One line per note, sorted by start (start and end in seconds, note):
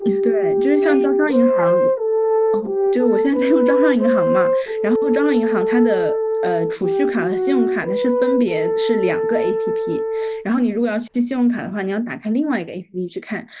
0.00 1.30 G4
1.30 1.97 C5
1.97 2.64 A4
2.65 2.98 G4
2.98 3.31 A4
3.32 3.98 B4
3.98 4.65 C5
4.66 6.80 A4
6.80 7.14 G4
7.14 7.80 F#4
7.82 8.47 B4
8.47 10.47 A4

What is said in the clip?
对，就是像招商银行。哦，就是我现在在用招商银行嘛，然后招商银行它的。呃，储蓄卡和信用卡它是分别是两个 A P P，然后你如果要去信用卡的话，你要打开另外一个 A P P 去看。